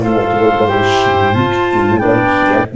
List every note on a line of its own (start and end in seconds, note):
0.00 0.67 F4
0.00 0.68 A4
0.00 2.00 C5
0.00 0.68 F5
0.68 1.33 E4
0.68 1.34 G4
0.68 1.34 G5
1.33 1.99 F4
1.33 1.98 F4
1.33 1.99 A5
1.98 2.65 B3
1.98 2.65 D4
1.98 2.65 D5
1.98 2.65 G5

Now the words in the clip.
en måte går bare slukt inn i den helt